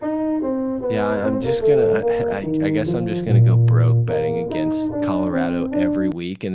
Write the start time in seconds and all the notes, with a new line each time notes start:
0.01 D#4
0.42 C4
0.81 B3
1.22 C4
1.44 A#3
1.60 A3
2.01 A#3
2.42 D#3
2.86 F3
3.28 A#2
4.07 A#3
4.50 D#4
4.91 D4
5.31 C4
5.71 D4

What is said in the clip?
Yeah, I- I'm just gonna. I, I, I guess I'm just gonna go broke betting against Colorado every week, and